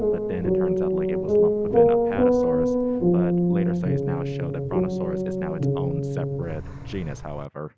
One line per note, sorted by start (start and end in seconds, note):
0.00 0.43 G#3
0.44 1.27 F#3
1.27 1.69 G#3
1.73 2.15 A#3
2.17 3.00 B3
3.00 3.85 F3
3.85 4.70 C#3
4.73 5.59 F#3
5.59 6.45 C#3